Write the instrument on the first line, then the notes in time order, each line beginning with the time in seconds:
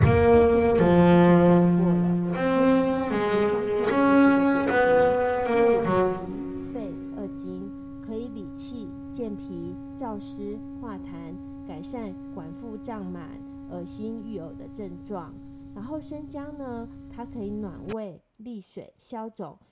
double bass
0.04 A#3
0.79 F3
2.35 C4
3.11 G#3
3.90 C#4
4.69 B3
5.45 A#3
5.85 F#3
6.23 C#4